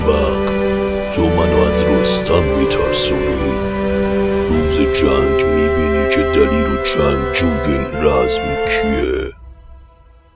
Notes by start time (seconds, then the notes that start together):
0.00 G3 G4 B4 D5
1.14 F#3 A4
1.69 B4
2.25 D3 G4 C5
2.84 F#4
3.36 G3 G4 B4
4.51 C3 C5 E5
5.66 C4
6.78 B3
7.91 A3 A4 F5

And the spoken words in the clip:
وقت تو منو از رستم میترسونی؟ روز جنگ می‌بینی که دلیر و جنگ جوی این رزم کیه؟